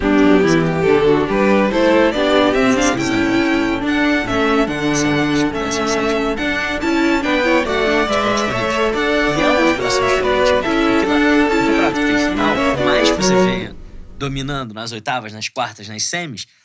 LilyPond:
<<
  \new Staff \with { instrumentName = "violin" } { \time 4/4 \tempo 4 = 141 g'2 a'4 b'4 | c''4 d''4 e''8 f''8 g''4~ | g''4 fis''4 e''4 fis''4~ | fis''4 e''2 fis''4 |
a''4 g''4 fis''4 e''4~ | e''4 fis''4 g''4 fis''8 e''8 | d''4 e''4 fis''4 a''8 g''8 | fis''4 e''4 d''4 cis''4 | }
  \new Staff \with { instrumentName = "violin" } { \time 4/4 d'4 e'8 g'4 fis'8 g'4 | a'4 g'2 a'4~ | a'1~ | a'1~ |
a'4 b'8 cis''8 d''2 | cis''4 d''2 cis''4 | b'4 a'2.~ | a'4 b'8 cis''8 fis'8 gis'8 ais'4 | }
  \new Staff \with { instrumentName = "viola" } { \time 4/4 b2 d'2 | e'4 d'4 c'8 d'8 e'4~ | e'4 d'4 cis'4 d'4~ | d'4 cis'2 d'4 |
e'4 d'8 e'8 fis'8 d'8 b'4 | a'2 d'8 e'8 fis'4~ | fis'4 e'4 d'4 e'4 | d'4. cis'8 d'8 e'8 fis'4 | }
  \new Staff \with { instrumentName = "cello" } { \time 4/4 g8 fis8 e4 d4 g4 | a4 b4 c'4 cis'4~ | cis'4 d'4 a4 d4~ | d4 a2 d'4 |
cis'4 b4 a4 gis4 | a4 d'4 b4 ais4 | b4 cis'4 d'4 cis'4 | d'4 gis8 ais8 b4 fis4 | }
>>